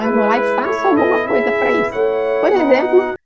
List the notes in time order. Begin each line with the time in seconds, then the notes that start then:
0.00 G#3 E4 B4
0.64 A3 A4 C#5
0.96 B3 D#5
1.25 C#4 G#4 E5
1.59 B3
1.91 A3 C#5 F#5
2.52 B3 D#4 B4
2.88 F#4